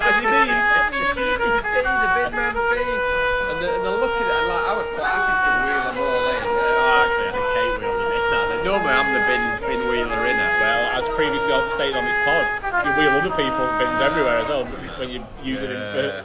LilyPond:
\new Staff \with { instrumentName = "oboe" } { \time 4/4 \tempo 4 = 131 gis'8 a'8 gis'4 cis''8 b'8 ais'8 gis'8 | fis'4 gis'8 ais'8 b'2 | ais'2. fis'4~ | fis'4 b'4 ais'2 |
b'4 ais'2 gis'4~ | gis'4 ais'4 gis'2 | ais'2 gis'4. g'16 f'16 | g'4 dis'2. | }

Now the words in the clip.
Has he been? Has he been? He's been, the bin man's been. And the, and the look at it, like, I was quite happy to wheel them all in. Uh, oh, actually, I think Kate wheeled them in. That. Normally, I'm the bin bin wheeler inner. Well, as previously stated on this pod, you wheel other people's bins everywhere as well when you use it in Yeah.